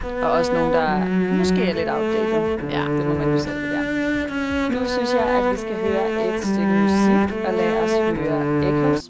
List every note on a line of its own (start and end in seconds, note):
0.02 0.86 B3
0.86 1.72 F#3
1.72 2.58 A3
2.60 3.45 D3
3.45 4.29 D4
4.29 4.71 C#4
4.73 5.55 B3
5.55 6.41 A3
6.43 7.29 G3
7.30 8.15 A3
8.16 9.00 D3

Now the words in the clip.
og også nogle, der måske er lidt outdated. Ja. Det må man jo selv vurdere. Nu synes jeg, at vi skal høre et stykke musik, og lad os høre Echoes